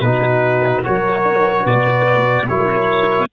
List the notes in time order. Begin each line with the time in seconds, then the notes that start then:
0.00 B2 D#4 F#4 B4
0.84 F#3 F#4 A#4 C#5
1.61 B2 B4 D5
2.48 F#3 E4 A#4 C#5